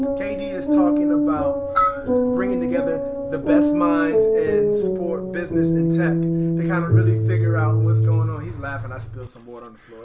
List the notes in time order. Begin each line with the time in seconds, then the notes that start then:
0.00 C#4
0.66 D4
1.36 C#4
2.06 B3
2.73 C#4
3.45 D4
4.11 A3
4.45 G#3
4.79 F#3
5.50 E3
6.89 A2